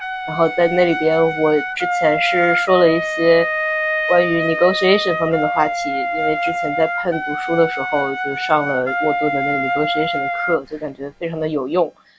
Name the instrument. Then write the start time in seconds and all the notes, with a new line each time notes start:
trumpet
0.00 F#5
1.79 F5
2.67 D#5
5.32 F5
7.10 F#5
8.85 F5